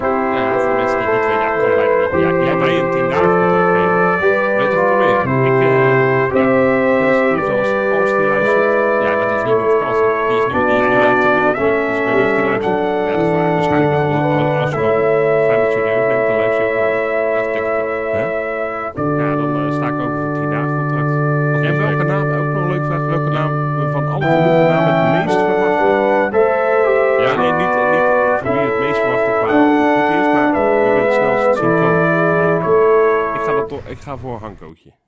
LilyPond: <<
  \new Staff \with { instrumentName = "trumpet" } { \time 4/4 \tempo 4 = 57 c''2. d''4~ | d''4 c''4 e''4 d''4~ | d''4 cis''4 d''4 e''4 | fis''2 e''2~ |
e''2 d''2~ | d''2. g''4 | fis''4 e''4 d''4 e''4 | fis''4 e''4 d''4 cis''4 | }
  \new Staff \with { instrumentName = "horn" } { \time 4/4 g'4 a'8 b'8 c''2 | b'4 g'4 c''4 b'4~ | b'4 a'4 fis'4 a'4~ | a'4. b'8 cis''2~ |
cis''2 a'2~ | a'2. e''4 | a'8 b'8 c''4 b'4 a'4~ | a'4 b'4 a'8 gis'8 a'4 | }
  \new Staff \with { instrumentName = "trombone" } { \time 4/4 e'2 g'4 a'4 | g'8 f'8 e'4 g'2 | e'2 d'4 cis'4 | d'2 e'2~ |
e'2 fis'2~ | fis'2. b8 cis'8 | d'4 a'8 g'8 fis'4 e'4 | d'4. b8 e'2 | }
  \new Staff \with { instrumentName = "tuba" } { \time 4/4 c'8 b8 a4 e4 f4 | g4 c4 c'4 g4 | gis4 a4 b4 a8 g8 | fis8 e8 d4 a2~ |
a2 d2~ | d2. e4 | fis8 g8 a4 b4 cis'4 | d'4 gis4 e4 a4 | }
>>